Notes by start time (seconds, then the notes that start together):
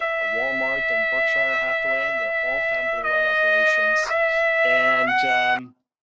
0.00 E5
3.03 D#5
4.09 E5
5.07 F#5